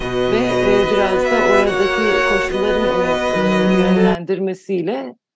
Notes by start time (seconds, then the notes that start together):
0.00 B2 F#4 B4 D#5
0.83 B3
1.24 E5
1.65 A#3 C#5 F#5
2.50 B3 B4 D#5
3.35 F#3
3.94 A4